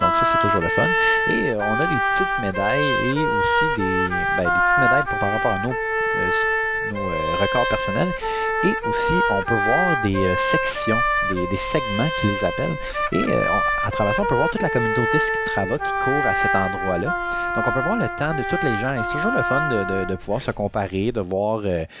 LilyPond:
\new Staff \with { instrumentName = "oboe" } { \time 4/4 \tempo 4 = 95 e'4 a'4. g'4. | c''4 ais'4 a'8 g'8 f'4 | g'4 a'2 c''4~ | c''4 a'4 ais'4 g'4 |
c''4 d''4 c''2~ | c''8 d''16 e''16 d''4 c''8 ais'8 a'4~ | a'4 g'2 f'4~ | f'4 g'4 f'2 | }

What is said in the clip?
Donc ça, c'est toujours le fun. Et on a des petites médailles et aussi des, ben, des petites médailles pour par rapport à nos nos records personnels. Et aussi, on peut voir des sections des, segments qui les appellent. Et euh, à travers ça, on peut voir toute la communauté Strava qui court à cet endroit-là. Donc, on peut voir le temps de tous les gens. Et c'est toujours le fun de, pouvoir se comparer, de voir euh,